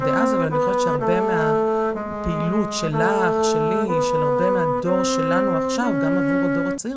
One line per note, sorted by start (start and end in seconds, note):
0.00 0.48 C4
0.50 0.99 B3
0.99 1.94 A3
1.94 2.90 G#3
2.91 3.87 A3
3.87 4.83 B3
4.84 5.81 C4
5.81 6.77 C#4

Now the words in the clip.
דאז, אבל אני חושבת שהרבה מהפעילות שלך, שלי, של הרבה מהדור שלנו עכשיו, גם עבור הדור הצעיר,